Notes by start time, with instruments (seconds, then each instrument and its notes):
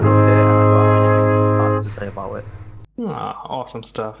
0.00 tuba G#2, trombone C4, horn D#4, trumpet G#4